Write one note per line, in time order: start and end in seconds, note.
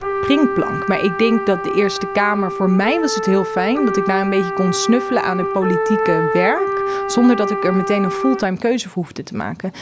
0.01 2.81 G4
2.81 3.75 A4
3.75 5.61 G4
5.61 6.55 A4
6.55 8.42 G4